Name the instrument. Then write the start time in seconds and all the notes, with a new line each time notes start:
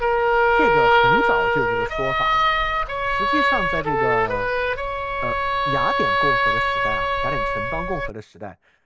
oboe
0.00 A#4
1.90 D#5
2.88 C#5
3.84 A4
4.28 B4
4.76 C#5